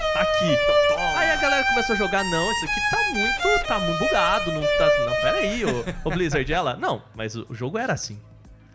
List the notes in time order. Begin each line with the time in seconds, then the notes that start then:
0.00 D#5
0.48 D5
0.97 G5
2.17 A#5
2.66 G#5
3.14 G5
3.39 F5
3.64 D#5
4.61 D5
5.07 D#5